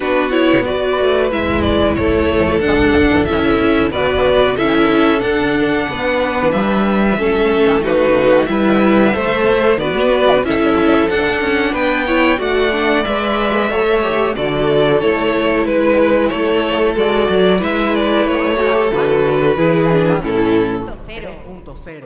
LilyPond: <<
  \new Staff \with { instrumentName = "violin" } { \time 4/4 \tempo 4 = 92 b'8 cis''8 d''4 e''8 d''8 cis''4 | fis''4 e''4 d''4 e''4 | fis''2 e''2 | b'4 e''2 d''4 |
e''4 fis''4 g''4 fis''4 | e''2 d''4 cis''4 | b'4 cis''4 d''4 e''8 d''8 | cis''4 b'2 a'4 | }
  \new Staff \with { instrumentName = "violin" } { \time 4/4 fis'4 b'2 a'4~ | a'2 b'4 a'4~ | a'4 b'2 a'4 | fis'4 b'4 c''4 b'4 |
a'2 b'8 cis''8 d''4~ | d''4 cis''4 a'2 | b'4 a'2 b'4~ | b'8 a'4. gis'4 e'4 | }
  \new Staff \with { instrumentName = "viola" } { \time 4/4 d'8 e'8 fis'4 e'2 | d'4 e'4 fis'4 e'4 | d'2. cis'4 | dis'4 e'4 a'4 fis'4 |
e'4 d'4. e'8 fis'8 d'8 | b'4 a'8 g'8 fis'4 e'4~ | e'2 fis'4 e'4~ | e'8 fis'16 g'16 fis'4 e'8 d'8 cis'4 | }
  \new Staff \with { instrumentName = "cello" } { \time 4/4 b4. a8 gis4 a4 | d'4 cis'4 b4 cis'4 | d'4 b4 g4 a4~ | a4 g4 a4 b4 |
cis'4 d'8 cis'8 b4 a4 | gis4 a4 d4 a4 | gis4 a4 gis8 fis8 gis4 | a4 d4 e4 a,4 | }
>>